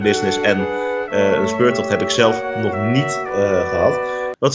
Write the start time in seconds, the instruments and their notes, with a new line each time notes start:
0.00 double bass D4, saxophone F#4, horn A4, trumpet F#5
0.53 saxophone G#4, horn B4
1.07 double bass A3, saxophone A4, horn C#5, trumpet E5
1.63 saxophone G4
2.17 double bass A#3, saxophone F#4, trumpet F#5
2.73 trumpet E5
3.25 double bass B3, horn B4, trumpet D5